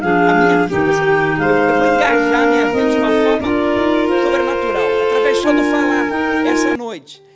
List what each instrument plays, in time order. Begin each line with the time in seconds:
0.00 tuba F3, clarinet D4 F5, violin G#4
0.69 tuba D#3, clarinet D#4 G5, violin G4
1.37 tuba G#3, violin C5, clarinet F5
2.06 tuba A#3, clarinet D4, violin A#4
2.73 tuba C4, clarinet D#4 D#5
3.06 violin A4
3.40 tuba D4, clarinet F4 D5, violin A#4
3.76 tuba D#4
4.08 tuba F4, clarinet C5
4.75 violin A4
5.42 tuba D4, violin A#4, clarinet G#5
6.09 clarinet D#4 G5, tuba D#4
6.43 clarinet F4 G#5